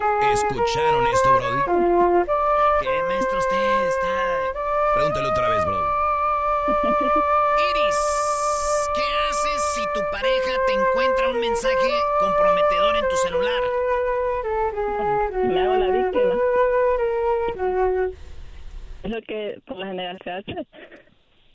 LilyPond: \new Staff \with { instrumentName = "flute" } { \time 4/4 \tempo 4 = 106 gis'4 ais'4 c''8 cis''8 f'4 | d''4 c''2. | d''4 dis''4 d''2~ | d''1~ |
d''2 c''2 | ais'8 c''8 d''2 c''8 b'8~ | b'4. a'8 gis'4 fis'4~ | fis'8 b'4. ais'4 fis'4 | }